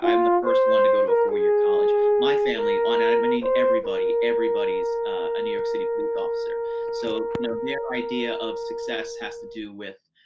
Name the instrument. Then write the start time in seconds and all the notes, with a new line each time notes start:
horn
0.02 F4
0.43 C5
1.08 A#4
1.29 G#4
2.55 A#4
3.41 C5
3.84 A#4